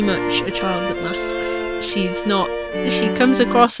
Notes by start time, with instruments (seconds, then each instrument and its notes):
0.00 cello A#2, viola D4, violin F4 A#4
0.46 cello A#3, viola F4, violin A#4 D5
0.94 cello A3, violin C5 F5
1.88 cello A#3, violin A#4 D5
2.71 cello F#3, viola D4, violin A4
3.18 cello G3, violin G4
3.43 violin F4